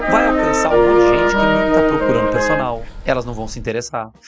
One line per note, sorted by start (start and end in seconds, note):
0.00 0.69 C4
0.00 0.68 D#4
0.00 0.33 G4
0.00 0.67 D#5
0.37 0.69 A4
0.68 1.01 A#3
0.68 1.36 F4
0.68 2.32 A#4
0.68 1.33 D5
1.02 1.31 G#3
1.31 1.64 G3
1.31 2.67 D#4
1.31 1.99 D#5
1.68 1.99 D#3
1.99 2.65 G#3
1.99 2.64 C5
2.33 2.66 G#4